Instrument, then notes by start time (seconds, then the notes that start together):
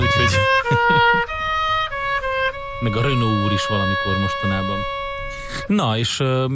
oboe
0.00 C#5
0.31 C5
0.63 A#4
1.27 D#5
1.90 C#5
2.21 C5
2.51 C#5